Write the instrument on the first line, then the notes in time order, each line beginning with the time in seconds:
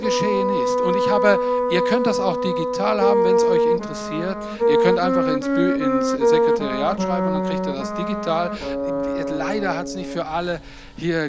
bassoon
0.00 B3
2.98 A#3
3.78 G#3
4.58 A#3
5.00 C4
5.39 C#4
5.78 C4
6.19 A#3
6.58 G#3
6.97 F#3
7.77 G#3
8.60 C#3